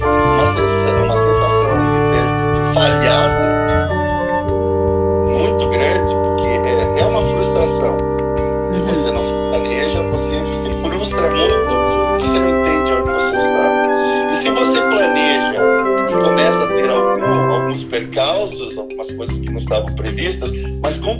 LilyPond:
<<
  \new Staff \with { instrumentName = "trumpet" } { \time 4/4 \tempo 4 = 108 d''2 cis''4 d''4~ | d''4 fis''2 a''4 | g''1~ | g''1~ |
g''1 | d''2 e''4. f''8 | g''4 gis''4 e''8 f''8 g''4 | f''8 e''8 d''2 c''4 | }
  \new Staff \with { instrumentName = "horn" } { \time 4/4 a'4 ais'4 a'2~ | a'4 d''4 dis''4 d''8 c''8 | ais'1~ | ais'1~ |
ais'1 | b'4 g'2.~ | g'1 | c''2 b'4 g'4 | }
  \new Staff \with { instrumentName = "trombone" } { \time 4/4 f'4 e'2 fis'4~ | fis'4 a'2 d'4~ | d'1~ | d'1~ |
d'1 | g'4 d'4 c'2 | d'2 c'4 d'4 | c'4 a'4 g'8 f'8 e'4 | }
  \new Staff \with { instrumentName = "tuba" } { \time 4/4 d'4 g4 a4 d4~ | d2 d'4 fis4 | g1~ | g1~ |
g1~ | g8 a8 b8 g8 c'2 | b2 c'4 b4 | a8 g8 f4 g4 c4 | }
>>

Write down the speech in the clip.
uma, sensa uma sensação de ter falhado muito grande, porque é, é uma frustração. Uhum. Se você não se planeja, você se frustra muito porque você não entende onde você está. E se você planeja e começa a ter algum, alguns percalços, algumas coisas que não estavam previstas, mas com